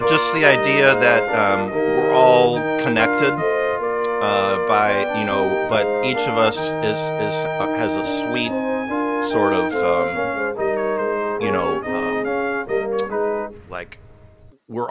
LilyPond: <<
  \new Staff \with { instrumentName = "trumpet" } { \time 4/4 \tempo 4 = 142 d''4 dis''4 f''2 | dis''2 g''4 f''4 | dis''4 d''2~ d''8 g''8~ | g''4. f''2 g''8~ |
g''1 | gis''2 g''4 f''4~ | f''4 dis''8 cis''8 c''4 cis''4 | dis''4 f''4 dis''8 cis''8 b'4 | }
  \new Staff \with { instrumentName = "horn" } { \time 4/4 ais'2 c''4 ais'8 f'8 | g'2 ais'2 | c''4 ais'2~ ais'8 d''8~ | d''8 g'4 c''4 ais'4.~ |
ais'1 | c''4 ais'2 c''4 | cis''8 c''8 ais'4. gis'4 g'8 | gis'2 ais'4 gis'4 | }
  \new Staff \with { instrumentName = "trombone" } { \time 4/4 f'4 dis'2 d'4 | ais2 dis'4 f'4~ | f'1 | d'8 dis'2 d'4 dis'8~ |
dis'1~ | dis'4 f'4 dis'4 c'4 | cis'4 dis'2 cis'4 | dis'4 cis'4 ais4 dis'4 | }
  \new Staff \with { instrumentName = "tuba" } { \time 4/4 ais4 g4 gis4 ais4 | dis2 dis'4 d'4 | a4 ais2~ ais8 b8~ | b8 c'8 ais8 gis4 ais4 dis8~ |
dis2 dis'4 d'4 | c'4 d'4 dis'4 a4 | ais8 gis8 g4 gis4 ais4 | c'4 cis'4 g4 gis4 | }
>>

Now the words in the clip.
just the idea that um, we're all connected uh, by you know, but each of us is is uh, has a sweet sort of um, you know um, like we're